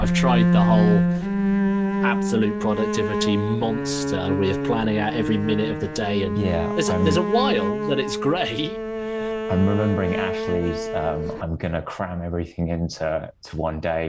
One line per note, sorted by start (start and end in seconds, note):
0.01 1.21 F3
1.21 2.41 G3
2.41 3.61 G#3
3.61 4.81 C#3
4.82 5.99 D#3
5.99 8.36 G#3
8.36 11.36 A3